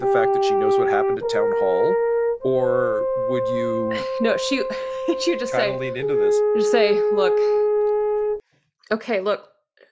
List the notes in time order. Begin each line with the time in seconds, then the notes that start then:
0.00 G4
1.21 A#4
2.40 C5
5.99 G#4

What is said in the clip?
the fact that she knows what happened at town hall, or would you no, she she would just say, lean into this? just say, look, okay, look,